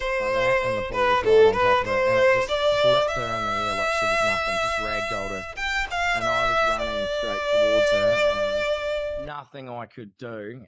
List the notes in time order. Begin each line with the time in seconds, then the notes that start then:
0.00 C5
0.92 B4
1.25 A4
1.53 B4
1.85 C5
2.48 D5
3.08 E5
5.56 G5
5.91 F5
6.20 E5
6.78 D5